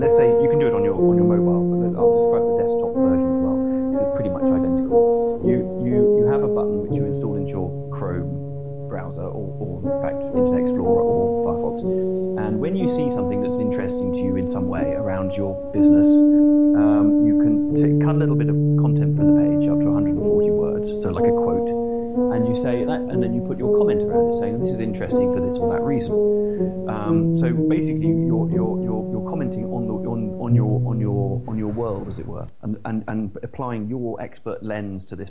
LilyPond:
\new Staff \with { instrumentName = "tuba" } { \time 4/4 \tempo 4 = 61 ais4 f4 ais4 c'4 | cis'8 c'8 ais8 fis8 gis4 cis4~ | cis2 cis'8 b8 ais4 | fis4 b2 cis'4 |
d'2 d4. d'8~ | d'8 gis4 ais4 b4 fis8 | gis8 ais8 fis8 b8 ais8 gis8 fis8 e8 | dis8 e8 fis2 b,4 | }